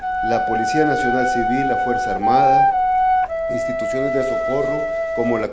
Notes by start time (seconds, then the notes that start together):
0.00 F#5
2.20 G5
2.71 F#5
3.28 E5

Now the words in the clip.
la Policía Nacional Civil, la Fuerza Armada, instituciones de socorro como la